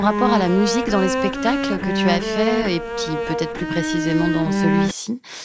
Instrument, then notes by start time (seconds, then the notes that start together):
cello
0.01 G#3
0.43 A#3
0.89 C4
1.33 C#4
1.81 G3
2.20 A3
2.66 A#3
3.58 D#4
4.44 G3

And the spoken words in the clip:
rapport à la musique dans les spectacles que tu as fait et qui peut-être plus précisément dans celui-ci,